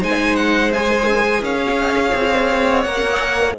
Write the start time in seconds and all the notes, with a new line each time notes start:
0.00 G#3 D#4 C5 G#5
0.35 F#5
0.73 G#4 G#5
1.41 C#4 C#5 F5
2.14 C4
2.82 A#3 A#4 F#5